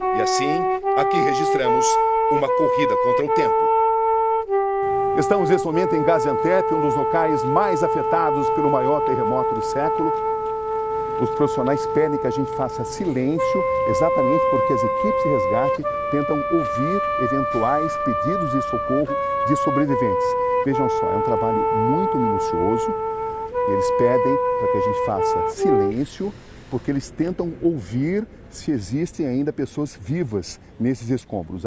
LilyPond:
\new Staff \with { instrumentName = "saxophone" } { \time 4/4 \tempo 4 = 74 fis'4 g'4 a'4 b'4 | a'4. g'4. a'4~ | a'1~ | a'1~ |
a'8 c''2. d''8~ | d''2.~ d''8 cis''8~ | cis''8 b'4 a'2~ a'8~ | a'4 b'2 a'8 g'8 | }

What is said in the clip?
E assim, aqui registramos uma corrida contra o tempo. Estamos nesse momento em Gaziantep, um dos locais mais afetados pelo maior terremoto do século. Os profissionais pedem que a gente faça silêncio, exatamente porque as equipes de resgate tentam ouvir eventuais pedidos de socorro de sobreviventes. Vejam só, é um trabalho muito minucioso. Eles pedem para que a gente faça silêncio, porque eles tentam ouvir se existem ainda pessoas vivas nesses escombros.